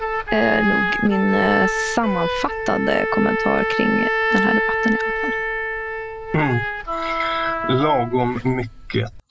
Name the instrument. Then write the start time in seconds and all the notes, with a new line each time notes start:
oboe
0.00 A4
0.26 G#4
1.10 A4
2.02 B4
2.47 A4
6.39 G#4
6.86 E4